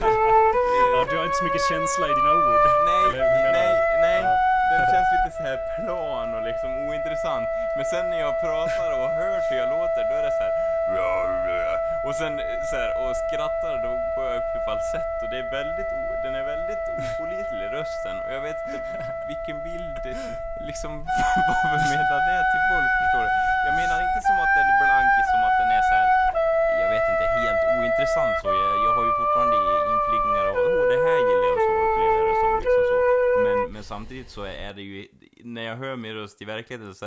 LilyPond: \new Staff \with { instrumentName = "flute" } { \time 4/4 \tempo 4 = 57 a'8 b'8 cis''4 d''4 e''4 | fis''4 e''2.~ | e''1~ | e''1~ |
e''1 | fis''2. g''4 | fis''4 e''2 d''4~ | d''4 b'4 a'4 b'4 | }